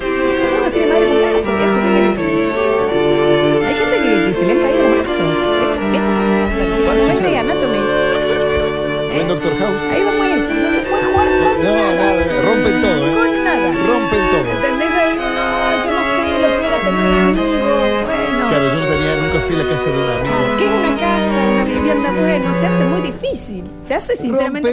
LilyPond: <<
  \new Staff \with { instrumentName = "violin" } { \time 4/4 \tempo 4 = 83 c''4 d''4 e''4 cis''4 | d''4 f''4 c''4 d''4 | e''2 d''2~ | d''4 fis''4. g''8 a''4 |
gis''4 fis''4 gis''4 a''4 | gis''4 fis''4 e''8 dis''8 e''4 | dis''4 e''4 fis''4 dis''4 | e''4 dis''8 cis''8 b'4 cis''4 | }
  \new Staff \with { instrumentName = "violin" } { \time 4/4 g'4 a'4 ais'4 a'4~ | a'2~ a'8 g'8 f'4 | ais'4 a'4 fis'2~ | fis'4 a'2 b'4~ |
b'2. cis''4 | b'8 e''8 dis''4 cis''8 c''8 cis''4 | c''4 cis''2 b'4~ | b'4 ais'4 b'2 | }
  \new Staff \with { instrumentName = "viola" } { \time 4/4 e'4 f'4 g'8 f'8 e'8 g'8 | f'4 d'8 e'8 f'8 e'8 d'4~ | d'4 cis'4 a2~ | a4 d'4. e'8 fis'4 |
e'4 b4 e'4. fis'8 | gis'2.~ gis'8 fis'8 | gis'2 fis'2 | b8 cis'8 dis'2 gis'4 | }
  \new Staff \with { instrumentName = "cello" } { \time 4/4 c'8 b8 a4 g4 a4 | d4 d'4 a4 ais8 a8 | g4 a4 d2~ | d2 d'4 dis'4 |
e'4 dis'4 e'8 b8 cis'8 dis'8 | e'4 c'4 cis'4 ais16 fis8. | gis4 cis'4 ais4 b8 ais8 | gis4 g4 gis8 fis8 f4 | }
>>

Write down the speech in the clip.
no todo el mundo tiene madre con brazos, viejo, ¿qué querés que te diga? Hay gente que, que se le han caído los brazos. Esto- estas cosas pasan, chicos. Pa- no venga de Anatomy. ¿No ven Doctor House? Ahí vamos a ir, porque no se puede jugar con No, nada. nada, nada. Rompen todo, ¿eh? Con nada. Rompen todo. ¿Entendés? Ya venimos, no, yo no sé lo que era tener un amigo. Bueno. Claro, yo no tenía, nunca fui a la casa de un amigo. Claro, ¿Qué es una casa, una vivienda? Bueno, se hace muy difícil. Se hace sinceramente.